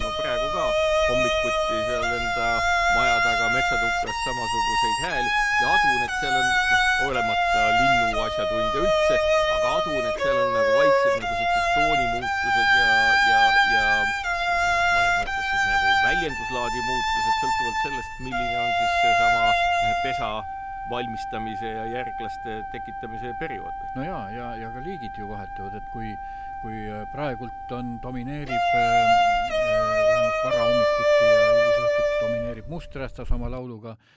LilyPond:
\new Staff \with { instrumentName = "violin" } { \time 4/4 \tempo 4 = 59 dis''2 f''2 | ais''4 gis''4 fis''4 f''4 | dis''2 cis''4 f''4 | g''2 f''4 g''4 |
a''2 f''2 | g''1~ | g''1 | f''4 dis''4 d''2 | }